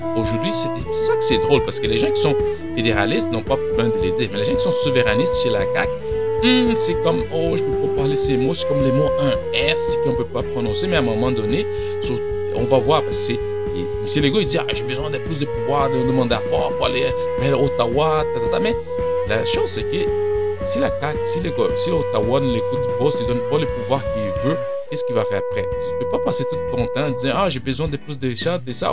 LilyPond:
\new Staff \with { instrumentName = "horn" } { \time 4/4 \tempo 4 = 70 e'4 a'4 gis'4 e'4 | a'4 b'2 a'4~ | a'8 g'4. c''4 ais'4 | gis'1~ |
gis'2 ais'4 b'4~ | b'4 ais'4 b'8 ais'8 gis'4 | cis''8 ais'8 b'2. | cis''4 b'2. | }